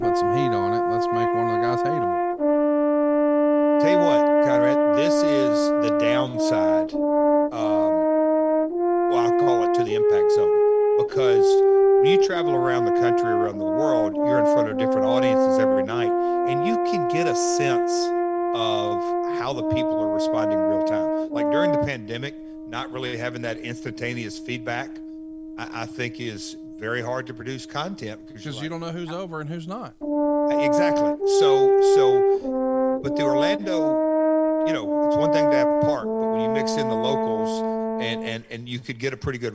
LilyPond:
\new Staff \with { instrumentName = "horn" } { \time 4/4 \tempo 4 = 50 f'2 d'2~ | d'4~ d'16 dis'8 d'8 dis'4 f'8.~ | f'16 gis'4 g'4 f'4 dis'8 d'16~ | d'16 c'4 f'2~ f'8.~ |
f'16 dis'4. d'8 dis'4.~ dis'16~ | dis'1~ | dis'4 d'4 g'4 c'8 d'8 | dis'4 d'4 a2 | }